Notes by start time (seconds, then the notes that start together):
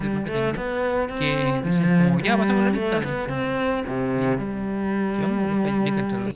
0.00 G3
0.27 A3
0.56 B3
1.09 C4
1.63 F3
2.22 G3
2.74 A3
3.04 B3
3.29 C4
3.87 C3
4.38 G3